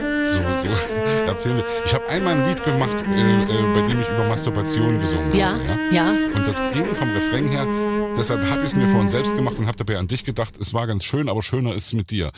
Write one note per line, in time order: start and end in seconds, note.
0.00 0.43 D4
0.43 0.64 C4
0.67 0.88 A#3
0.88 1.30 A3
1.30 2.17 A#3
2.19 2.57 C4
2.57 2.79 A#3
2.82 3.04 G#3
3.05 3.47 G3
3.47 3.91 G#3
3.92 4.35 A#3
4.35 5.65 D#3
5.66 6.31 D#4
6.32 6.53 C#4
6.53 6.73 C4
6.73 6.84 A#3
6.86 6.95 G#3
6.95 7.38 D#4
7.40 8.27 G#3
8.27 8.71 C#4
8.71 9.10 G3
9.10 9.54 G#3